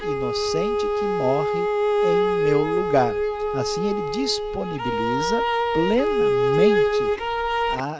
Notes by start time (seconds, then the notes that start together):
0.00 G#4
4.78 A#4
5.97 G#4
7.18 A#4